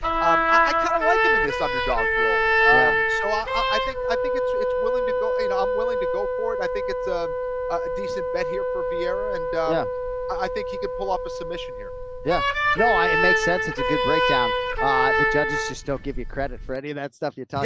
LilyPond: \new Staff \with { instrumentName = "oboe" } { \time 4/4 \tempo 4 = 122 e'2 a'4 b'4 | a'2. c''4 | b'1~ | b'1~ |
b'1~ | b'1~ | b'4 cis''8 d''8 a'2 | b'2 a'2 | }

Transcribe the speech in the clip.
um, I, I kind of like him in this underdog role. Um, yeah. So I, I, think I think it's it's willing to go. You know, I'm willing to go for it. I think it's a, a decent bet here for Vieira, and um, yeah. I think he could pull off a submission here. Yeah. No, I, it makes sense. It's a good breakdown. Uh, the judges just don't give you credit for any of that stuff you talk